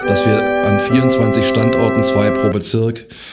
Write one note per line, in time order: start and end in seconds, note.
0.00 0.86 B3
0.00 2.52 G4
0.00 0.89 D5
0.00 0.88 G5
0.89 2.52 C4
0.89 2.52 C5
0.89 2.52 E5